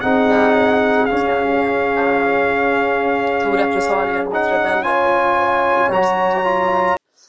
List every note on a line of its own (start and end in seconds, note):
0.00 1.10 C4
0.00 1.08 D#4
0.00 4.83 G#4
0.00 1.05 F#5
1.05 4.30 C#4
1.05 4.26 F5
1.12 5.89 C#4
4.32 4.83 D#4
4.32 4.83 F#5
4.83 5.90 F4
4.83 6.97 C#5
4.83 5.90 G#5
5.89 6.96 F#3
5.89 6.44 F#4
5.89 6.97 A#5
6.44 6.97 F4